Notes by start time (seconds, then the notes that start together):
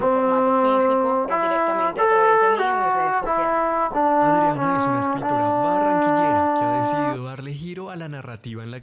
0.00 C4
1.29 E4
1.97 A4
2.58 F#4
3.25 E4
3.93 D4
4.55 C#4
5.22 D4